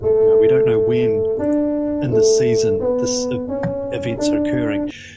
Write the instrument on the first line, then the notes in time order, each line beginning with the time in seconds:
tuba
0.02 A3
1.38 D4
2.10 A3
2.80 B3
3.48 C#4
4.18 D4